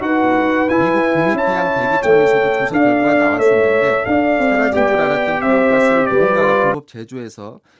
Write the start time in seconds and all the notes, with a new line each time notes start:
0.00 D#4 F#4 B4 F#5
0.69 E4 G#5
1.33 C#4 C#5 A5
2.02 A3 A4 G5
2.71 D4 D5 F5
3.37 A3 C#5 E5
4.05 D4 D5 F5
4.38 C4
4.71 B3 G4 G5
5.41 C4 C5 E5
6.06 G3 B4 D5
6.41 F4